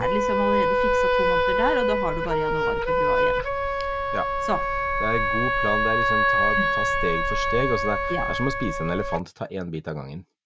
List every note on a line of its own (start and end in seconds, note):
0.00 2.29 B4
2.29 2.85 A#4
2.85 3.43 B4
3.44 9.19 C#5